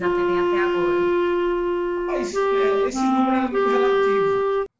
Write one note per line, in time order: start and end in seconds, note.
0.00 2.32 F4
2.32 2.91 G4
2.91 3.50 C4
3.51 4.66 G4